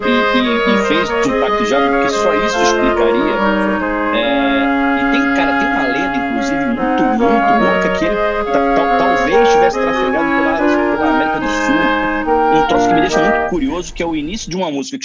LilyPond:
<<
  \new Staff \with { instrumentName = "flute" } { \time 4/4 \tempo 4 = 142 dis''1 | f''4 dis''4 f''8 dis''8 cis''4~ | cis''4 c''4 f''2~ | f''1 |
fis''4 f''4 dis''2 | f''2 g''4 gis''4~ | gis''2 g''4 gis''4~ | gis''4 g''4 f''4 dis''4 | }
  \new Staff \with { instrumentName = "oboe" } { \time 4/4 c''4 cis''4 c''8 cis''8 dis''4~ | dis''8 cis''8 c''2 ais'4~ | ais'4 gis'2.~ | gis'1~ |
gis'4 cis''2 c''4 | cis''2. dis''4 | cis''4 b'8 ais'4. c''4~ | c''4 ais'4. gis'8 g'4 | }
  \new Staff \with { instrumentName = "clarinet" } { \time 4/4 gis'4 ais'2 gis'4~ | gis'2 f'2 | dis'2 cis'2~ | cis'1 |
dis'4 cis'8. gis'16 ais'4 gis'4~ | gis'2 ais'4 gis'8 fis'8 | e'4 f'4 dis'2~ | dis'2 d'4 ais4 | }
  \new Staff \with { instrumentName = "bassoon" } { \time 4/4 gis4. g8 gis8 ais8 c'8 gis8 | cis'4 gis4 a4 ais8 gis8 | g4 gis4 cis2~ | cis2. cis'4 |
c'4 ais8 gis8 fis4 gis4 | cis'4 c'4 ais4 c'4 | cis'4 d'4 dis'4 gis4~ | gis4 ais4 ais,4 dis4 | }
>>